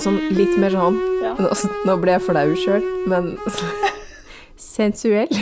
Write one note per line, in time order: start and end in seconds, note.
0.00 0.33 D#4
0.33 0.65 F4
0.65 1.33 F#4
1.36 2.03 G#4
2.03 3.36 F#4
3.36 4.03 G#4